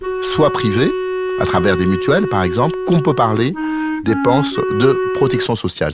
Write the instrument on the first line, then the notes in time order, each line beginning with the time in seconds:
clarinet
0.01 F#4
3.52 D#4
4.02 C#4
4.51 F#4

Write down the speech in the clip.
soit privée, à travers des mutuelles, par exemple, qu'on peut parler dépenses de protection sociale.